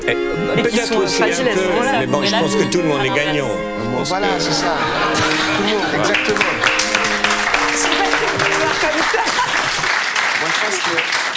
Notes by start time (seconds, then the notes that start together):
0.00 C#4 F4 G#4 F5
0.35 C4 D#4
0.68 A#3 C#4 A#4 G5
1.36 G#3 D#4 C5 G#5
2.05 G3 C#5 A#5
2.72 C4 C5 G#5
3.07 A#3 G5
3.38 G#3 F5
4.09 A#3 D4 A#4
4.76 D#3 D#4 G5
5.44 D#4
5.78 D4
6.16 C4 C5
6.47 A#3
6.82 G#3 F5
7.47 A#3 A#4
7.54 D4
7.82 D#5
8.18 D#3 G4